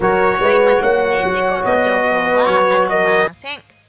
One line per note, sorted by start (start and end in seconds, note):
0.00 0.40 F#3
0.00 3.28 F#4
0.00 0.38 A#4
0.00 0.82 C#5
0.40 0.81 G#3
0.40 0.80 B4
0.80 1.23 A#3
0.80 2.04 C#5
0.80 1.64 F#5
1.23 1.65 F#3
1.65 2.47 B3
1.65 2.45 D#5
2.10 2.90 B4
2.45 3.28 F#3
2.45 2.86 C#5
2.89 3.28 A#4
2.89 3.28 D#5